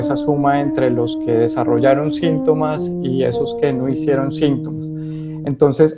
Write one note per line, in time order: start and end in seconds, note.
0.00 0.55 D4
0.56 1.64 D#4
1.64 2.19 D4
2.22 2.74 C4
2.74 3.30 F3
3.31 3.85 A#3
3.85 5.50 D#3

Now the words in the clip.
esa suma entre los que desarrollaron síntomas y esos que no hicieron síntomas. Entonces,